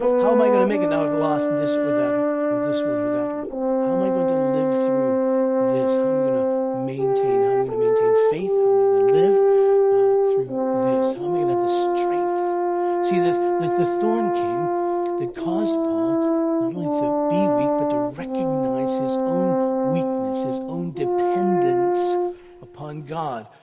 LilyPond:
\new Staff \with { instrumentName = "horn" } { \time 4/4 \tempo 4 = 86 b4 d'2.~ | d'4 c'2.~ | c'2 g'4 a'4 | g'2. c'4 |
f'1~ | f'2 e'2 | d'2 c'2~ | c'2 f'2 | }